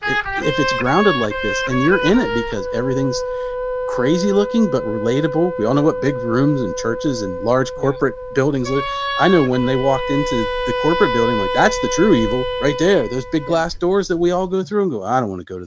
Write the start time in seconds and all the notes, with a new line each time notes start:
0.02 G#4
0.24 G4
0.41 C5
0.85 C#5
1.30 C5
1.70 C#5
1.90 B4
2.12 A#4
2.54 B4
8.64 C#5
9.52 B4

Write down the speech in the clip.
i- if it's grounded like this and you're in it because everything's crazy looking but relatable we all know what big rooms and churches and large Yeah. corporate buildings look i know when they walked into the corporate building like that's the true evil right there those big Yeah. glass doors that we all go through and go i don't want to go to